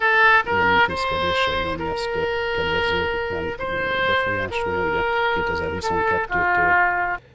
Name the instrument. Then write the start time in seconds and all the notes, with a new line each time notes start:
oboe
0.00 A4
0.45 A#4
0.88 C5
1.78 A#4
3.59 C5
4.50 A#4
5.82 A4
6.29 F4